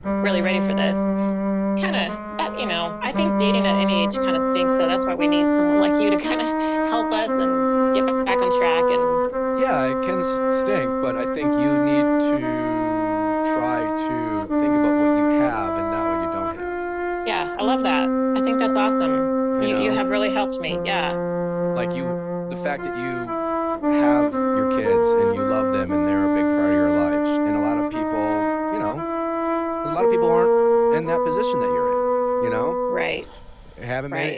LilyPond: \new Staff \with { instrumentName = "bassoon" } { \time 4/4 \tempo 4 = 58 g2 gis4 g4 | c'4 d'4 dis'4 c'4 | b4 c'2 d'4 | dis'2 d'4 e'4 |
f'4 c'2. | f2 f'8 e'8 d'8 c'8 | ais8 c'8 d'2 dis'4 | e'4 ais4 b2 | }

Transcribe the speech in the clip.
really ready for this. Kind of that, you know, I think dating at any age kind of stinks. So that's why we need someone like you to kind of help us and get back on track and Yeah, it can stink, but I think you need to try to think about what you have and not what you don't have. yeah i love that i think that's awesome You you, you have really helped me yeah like you the fact that you have your kids and you love them and they're a big part of your lives and a lot of people you know a lot of people aren't in that position that you're in you know? Right. Haven't Right.